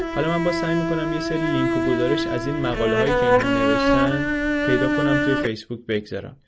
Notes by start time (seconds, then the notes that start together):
0.00 E4
2.74 A3
3.07 B3
3.42 C#4
4.08 D4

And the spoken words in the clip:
حالا من با سعی می‌کنم یه سری لینک و گزارش از این مقاله هایی که اینها نوشتن پیدا کنم توی فیسبوک بگذارم.